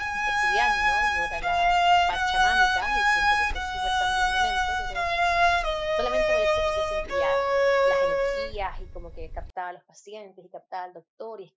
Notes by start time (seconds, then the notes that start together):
0.00 G#5
1.42 F5
2.12 F#5
2.81 G#5
3.55 F#5
4.94 F5
5.63 D#5
7.09 C#5